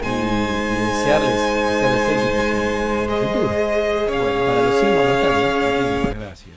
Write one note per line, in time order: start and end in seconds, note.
0.00 4.07 G#3
0.00 3.07 D#4
0.00 4.07 C5
0.00 3.07 G#5
3.07 6.12 G#4
3.07 4.10 D#5
4.07 6.11 C#4
4.07 6.10 C#5
4.07 6.13 F5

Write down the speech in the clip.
y, y desearles, desearles éxitos en, en- en el futuro. Bueno, Para los 100 vamos a estar, ¿no? muchísimas gracias.